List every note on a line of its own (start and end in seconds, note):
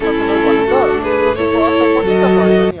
0.00 2.02 A3
0.00 0.68 C#4
0.00 0.66 E4
0.00 1.02 A4
0.66 1.36 D4
0.66 1.00 F#4
1.02 1.37 G#4
1.02 1.35 B4
1.35 2.03 E4
1.35 2.71 A4
1.35 2.04 C#5
2.02 2.70 F#3
2.02 2.71 F#4
2.02 2.71 D#5